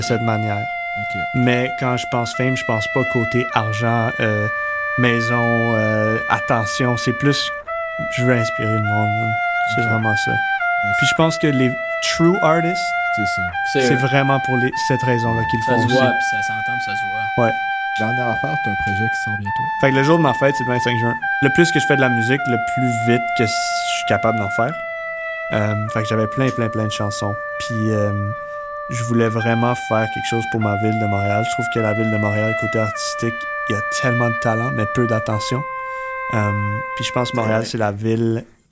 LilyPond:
\new Staff \with { instrumentName = "trumpet" } { \time 4/4 \tempo 4 = 51 f''2 e''4 d''4~ | d''2~ d''8 e''4 f''8~ | f''8 g''8 f''8 e''4 f''4 g''8~ | g''8 a''4 g''2~ g''8~ |
g''8 a''4. g''4 f''4~ | f''4 e''4 d''2~ | d''4 g''4 f''4 e''4 | d''2 c''2 | }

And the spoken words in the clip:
cette manière. Mais quand je pense fame, je pense pas côté argent, euh, maison, euh, attention. C'est plus, je veux inspirer le monde. man. C'est vraiment ça. Ouais, Puis je pense que les true artists, c'est ça. c'est C'est vraiment pour les, cette raison-là Ouais. qu'ils le Ça font se aussi. voit, puis ça s'entend, puis ça se voit. Ouais. Dernière affaire, t'as un projet qui sort bientôt. Fait que le jour de ma fête, c'est le 25 juin. Le plus que je fais de la musique, le plus vite que je suis capable d'en faire. Euh, fait que j'avais plein, plein, plein de chansons. Puis euh, je voulais vraiment faire quelque chose pour ma ville de Montréal. Je trouve que la ville de Montréal, côté artistique, il y a tellement de talent, mais peu d'attention. Euh, puis je pense que Montréal, vrai. c'est la ville,